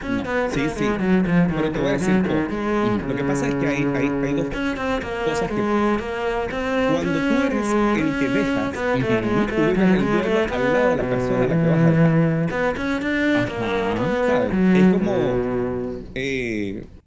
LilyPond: \new Staff \with { instrumentName = "cello" } { \time 4/4 \tempo 4 = 120 cis'8 b8 ais8 gis8 fis8 f8 dis8 cis8 | fis8 dis8 gis4 cis2~ | cis4 cis'8 c'8 ais4 gis4 | ais4 c'4 cis'4 gis4 |
cis'4. b8 a8 gis8 a8 fis8 | gis8 a8 b4 b,4 e4~ | e4 b8 cis'8 d'4 ais4 | b4 fis4 b,2 | }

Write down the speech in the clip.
No. Sí, sí. Pero te voy a decir cómo. Lo que pasa es que hay, hay, hay dos cosas que pasan. Cuando tú eres el que dejas, tú vives el duelo al lado de la persona a la que vas a dejar. Ajá. ¿Sabes? Es como eh,